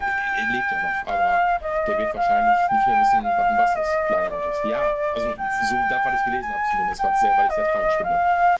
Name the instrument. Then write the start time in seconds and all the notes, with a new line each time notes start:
flute
0.00 G5
1.06 F5
1.60 D#5
2.15 F5
2.68 G5
3.22 F5
3.75 D#5
4.29 D5
5.37 G5
6.41 G#5
6.98 G5
7.49 D#5
8.03 F5